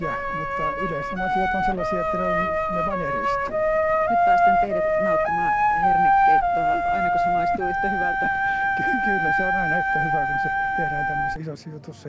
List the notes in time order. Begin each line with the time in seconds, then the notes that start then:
0.00 C#5
1.15 F#5
1.76 D#5
2.90 C#5
3.50 D#5
4.07 F5
4.68 D#5
5.25 G#5
5.83 G5
6.41 F5
7.59 G5